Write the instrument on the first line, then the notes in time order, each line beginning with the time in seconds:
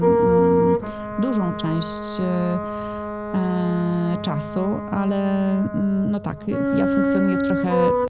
bassoon
0.00 A#3
0.80 G#3
6.48 C#4
7.68 B3